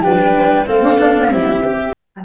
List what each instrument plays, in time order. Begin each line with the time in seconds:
0.00 tuba G3, cello D4, violin B4, flute G5
0.66 tuba A3, cello C4, violin A4, flute F5
0.96 tuba B3, cello D4
1.29 tuba C4, cello E4, violin G4, flute E5
1.63 cello G4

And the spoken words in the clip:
muy importantes. No están dañando a